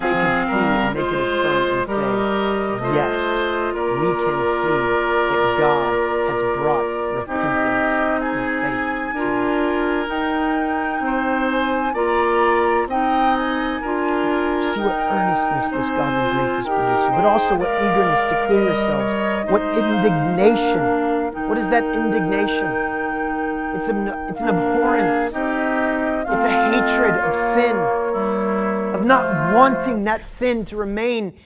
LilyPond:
<<
  \new Staff \with { instrumentName = "flute" } { \time 4/4 \tempo 4 = 64 f''4 c''4 dis''2 | d''2.~ d''8. dis''16~ | dis''8. gis''2 g''4~ g''16~ | g''16 gis''8 ais''4 g''8 gis''4. g''16~ |
g''8. gis''4 g''4 f''4 dis''16~ | dis''4~ dis''16 f''4. g''4~ g''16~ | g''2 f''4 dis''4 | f''8 dis''8 cis''2 c''4 | }
  \new Staff \with { instrumentName = "oboe" } { \time 4/4 gis'8 ais'8 c''4 ais'4 c''4 | ais'2.~ ais'8. g'16~ | g'8. gis'4 ais'2 c''16~ | c''8. d''4 dis''4 ais'4~ ais'16~ |
ais'8. c''4 ais'8 c''8 d''4 dis''16~ | dis''16 cis''8 c''4 ais'2~ ais'16~ | ais'2~ ais'8 gis'8 g'4 | f'2 e'4 f'4 | }
  \new Staff \with { instrumentName = "clarinet" } { \time 4/4 c'4 f'4 g'4 f'4~ | f'2.~ f'8. dis'16~ | dis'4.~ dis'16 f'4 dis'4~ dis'16~ | dis'8. f'4 dis'4 f'4 dis'16~ |
dis'4~ dis'16 f'8 g'8 gis'8 ais'4~ ais'16~ | ais'8. dis'4 d'4 dis'4~ dis'16~ | dis'2 d'4 dis'4 | c'4 ais4 g4 a4 | }
  \new Staff \with { instrumentName = "bassoon" } { \time 4/4 f8 g8 gis4 g4 a4 | ais2.~ ais8. c'16~ | c'4.~ c'16 d'4 dis'4 c'16~ | c'8. ais4 c'4 d'4 dis'16~ |
dis'8. c'4 dis'4 gis4 g16~ | g8. gis4 ais4 dis4~ dis16~ | dis2 ais4 c'4 | a4 ais2 f4 | }
>>